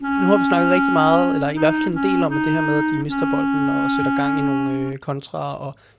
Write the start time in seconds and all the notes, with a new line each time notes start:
0.00 C#4
1.53 D#4
1.91 C#4
2.28 D#4
3.08 C#4